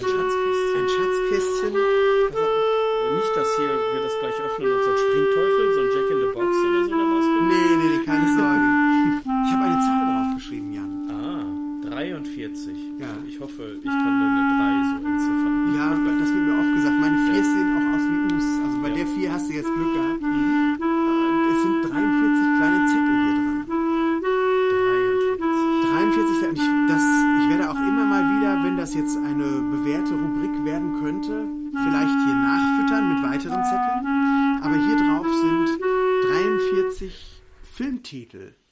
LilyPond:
\new Staff \with { instrumentName = "clarinet" } { \time 4/4 \tempo 4 = 52 fis'4. g'8 a'2 | g'4. f'8 e'4 d'4 | c'4 d'2. | cis'4 d'2.~ |
d'4 e'8 d'8 e'4 d'4~ | d'8 e'8 fis'4 e'4 d'4 | cis'4 d'2~ d'8 cis'8~ | cis'4 b8 cis'8 d'8 e'8 fis'4 | }